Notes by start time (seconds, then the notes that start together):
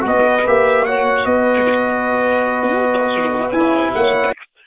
0.00 B3 F#4 B4
0.06 D#5
0.46 A#3 G4 E5
0.84 F#4 C#5 F#5
1.24 B3 B4 D#5
3.51 E4 G#5
3.94 A#3 C#5 F#5